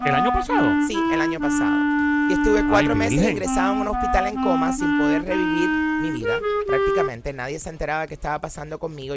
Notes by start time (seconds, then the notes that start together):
0.00 B3
0.47 D4
0.91 E4
1.36 D4
3.42 C4
3.89 B3
4.32 C4
4.77 D4
5.27 D#4
6.21 A#4
6.40 G#4
6.65 G4